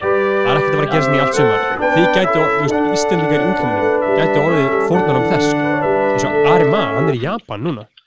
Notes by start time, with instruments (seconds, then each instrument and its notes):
0.00 tuba G3, trombone G4, horn B4, trumpet D5
0.89 tuba C4, horn C5, trumpet E5
1.32 tuba A3, trombone A4, trumpet F#5
1.77 tuba B3, trombone D4, horn B4, trumpet G5
2.19 tuba C#4, trombone E4, trumpet E5
2.26 horn A4
2.68 tuba D4, trombone D4, trumpet F#5
3.36 tuba C#4
3.58 tuba B3, horn B4
3.79 tuba A3
4.00 tuba G3, trumpet E5
4.45 tuba A3, trombone C#4, horn A4
4.70 tuba G3
4.93 tuba F#3, trombone D4, trumpet F#5
5.15 tuba E3
5.34 tuba D3
5.63 horn B4
5.72 horn C#5
5.81 tuba G3, horn B4, trumpet E5
6.27 tuba A3, horn A4
6.72 trombone C#4
6.96 horn G4